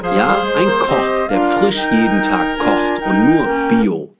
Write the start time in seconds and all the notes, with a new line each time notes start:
0.00 F3 G#4 C5 F5
0.26 G3
0.42 G#3 C5
0.64 A#3
0.86 C4 G4 D#5
1.28 D4 F4 A#4 F5
1.73 D#4 G5
2.56 D4 F4 G#5
3.00 D#4 G5
3.43 A#3 C#4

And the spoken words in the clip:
Ja, ein Koch, der frisch jeden Tag kocht und nur Bio.